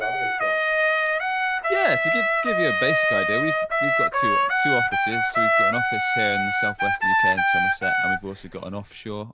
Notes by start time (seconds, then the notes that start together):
0.00 F#5
0.39 D#5
1.20 F#5
1.63 E5
2.45 D#5
3.70 E5
4.12 C#5
4.49 F#5
4.91 G5
5.12 F#5
5.34 E5
5.72 F#5
6.78 G5
7.00 A5
7.36 G5
7.80 F#5